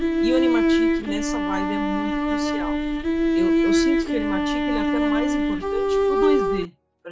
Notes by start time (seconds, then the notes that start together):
0.00 E4
1.05 D4
3.03 E4
4.07 D4
5.61 G4